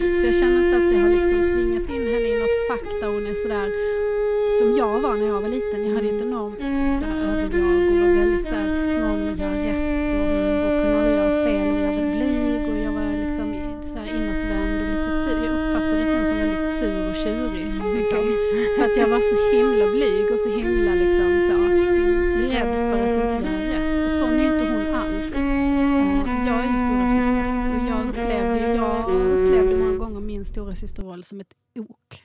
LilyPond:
\new Staff \with { instrumentName = "viola" } { \time 4/4 \tempo 4 = 64 f'2 ais'4 gis'4~ | gis'2. cis'8 dis'8 | f'4 dis'4 d'2~ | d'2. dis'4~ |
dis'2. gis'4~ | gis'2 f'2 | ais4 dis'2 cis'4 | b2 ais4 fis4 | }